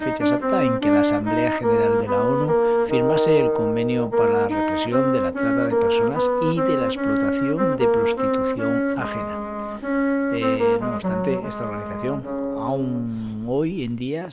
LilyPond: \new Staff \with { instrumentName = "bassoon" } { \time 4/4 \tempo 4 = 147 dis'8 d'8 c'4 d'4 dis'4 | ais4 b4 ais4 dis4~ | dis2 ais4 dis'4 | c'4 cis'4 ais4 b4 |
c'4 cis'4. c'8 ais4 | c'4 cis'4 gis2 | cis'4. c'8 ais8 gis8 fis4 | gis2 cis2 | }